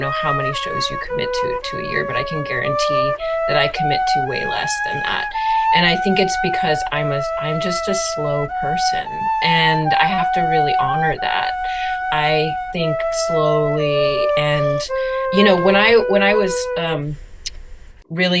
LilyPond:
\new Staff \with { instrumentName = "flute" } { \time 4/4 \tempo 4 = 113 dis''4 cis''4 b'4 cis''4~ | cis''4 d''4 e''4 fis''4 | gis''2 a''4 fis''4~ | fis''4 e''2. |
fis''4 a''4. g''8 fis''4~ | fis''8 g''8 fis''2. | e''2 d''2 | c''2 b'2 | }